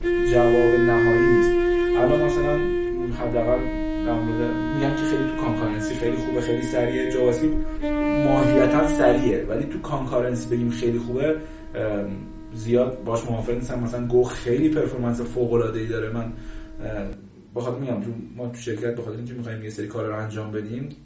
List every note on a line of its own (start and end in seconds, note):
0.03 3.12 F4
3.12 7.80 D#4
7.80 9.34 D4
9.34 17.13 D#4